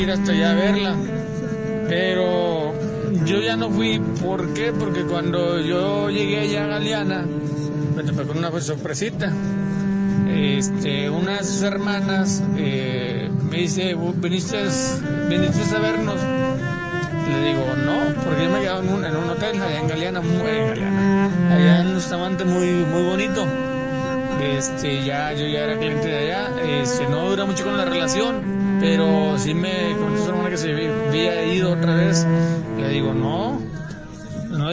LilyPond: \new Staff \with { instrumentName = "cello" } { \time 4/4 \tempo 4 = 57 g4 a2 a,4 | d1~ | d8. g2.~ g16~ | g4.~ g16 c'8 d'8 e'8 c'8 f'16~ |
f'16 e'8 d'8 c'8 ais4. a8 g16~ | g16 f8 c'2.~ c'16 | a4 b4 c'4 g4 | gis4 a4 e4 a,4 | }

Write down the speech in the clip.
ir hasta allá a verla. Pero yo ya no fui, ¿por qué? Porque cuando yo llegué allá a Galeana, me topé con una sorpresita. Este, unas hermanas eh, me dice, ¿viniste, ¿viniste a vernos? Le digo, no, porque yo me quedaba en un, en un hotel allá en Galeana, mu- eh, en Galeana, allá en Bustamante muy, muy bonito. Este, ya, yo ya era cliente de allá, este, no dura mucho con la relación, pero sí me comentó su hermana que se había ido otra vez. Le digo, no, no